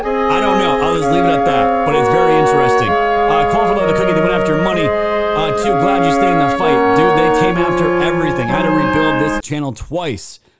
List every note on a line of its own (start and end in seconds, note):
0.00 0.96 C4
0.00 1.89 G#4
0.00 0.97 D#5
0.00 0.94 G#5
0.96 1.43 C#4
0.96 4.72 C#5
0.96 1.90 F5
1.45 1.88 C4
1.88 2.82 A#3
1.88 2.84 F#4
1.88 2.84 F#5
2.84 3.78 G#3
2.84 3.78 G#4
2.84 3.79 F5
3.78 4.70 F#3
3.78 4.71 A#4
3.78 5.62 D#5
4.70 5.64 G#3
4.70 6.59 G#4
4.70 5.65 C5
5.62 6.60 C#4
5.62 8.46 C#5
5.62 6.56 F5
6.59 7.52 A#3
6.59 7.06 C#4
6.59 7.53 F#5
7.07 7.52 D#4
7.52 8.46 F3
7.52 8.46 F4
7.52 9.40 G#5
8.46 8.93 F#3
8.46 9.40 D#4
8.46 9.40 C5
8.93 9.40 G#3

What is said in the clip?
I don't know. I'll just leave it at that. But it's very interesting. Uh, Qual the cookie, they went after your money. Uh, too glad you stayed in the fight. Dude, they came after everything. I had to rebuild this channel twice.